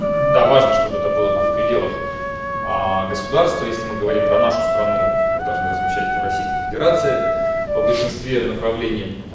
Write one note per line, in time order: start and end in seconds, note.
0.00 0.43 D5
0.43 0.88 E5
0.90 1.79 D5
1.79 4.04 C#5
4.05 4.50 D5
4.50 5.38 E5
5.38 6.73 F#5
6.79 7.67 E5
7.67 8.12 D5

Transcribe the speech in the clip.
Да, важно, чтобы это было там в пределах а, государства. Если мы говорим про нашу страну, мы должны размещать это в Российской Федерации по большинстве направлений.